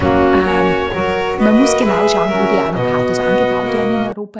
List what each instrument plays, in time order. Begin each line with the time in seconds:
0.00 double bass F#3, saxophone A#3, violin C#4, clarinet F#4
0.42 double bass A#3, saxophone C#4, violin F#4, clarinet C#5
0.91 double bass F#3, saxophone F#4, violin A#4
1.36 double bass B3, violin B4, clarinet D#5
1.57 double bass A#3
1.84 double bass G#3, saxophone G#4, clarinet E5
2.26 double bass F#3, saxophone C#4, violin A#4
2.73 double bass B2, saxophone B3, violin F#4, clarinet D#5
3.21 double bass B3
3.65 double bass A#3
3.89 saxophone A#3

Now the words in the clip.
Ähm, man muss genau schauen, wo die Avocados angebaut werden in Europa.